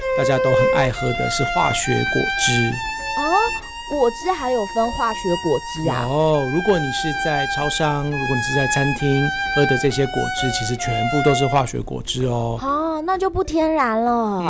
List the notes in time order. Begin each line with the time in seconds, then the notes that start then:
0.00 C5
0.94 F5
1.82 G5
2.72 A5
3.61 A#5
6.33 G5
8.10 G#5
8.98 G5
9.90 F#5
10.78 F5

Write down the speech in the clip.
大家都很爱喝的是化学果汁哦，果汁还有分化学果汁啊？哦，如果你是在超商，如果你是在餐厅喝的这些果汁，其实全部都是化学果汁哦。哦，那就不天然了。